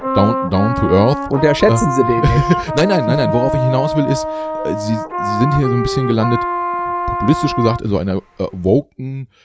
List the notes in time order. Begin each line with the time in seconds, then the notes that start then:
0.00 C4
0.50 C#4
1.36 D#4
1.59 F4
2.66 D#4
5.10 F4
5.62 G4
6.20 F4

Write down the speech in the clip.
down, down to earth. Unterschätzen äh, Sie den nicht. nein, nein, nein, nein. Worauf ich hinaus will, ist, äh, Sie, Sie sind hier so ein bisschen gelandet, populistisch gesagt, in so einer äh, woken,